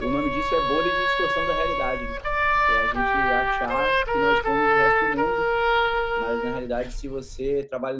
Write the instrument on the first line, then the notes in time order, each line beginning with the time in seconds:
oboe
0.00 C#5
2.24 D5
2.94 G4
3.69 C5
4.06 A#4
4.43 A4
5.16 A#4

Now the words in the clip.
o nome disso é bolha de distorção da realidade, né? Que é a gente achar que nós somos o resto do mundo, mas na realidade, se você trabalha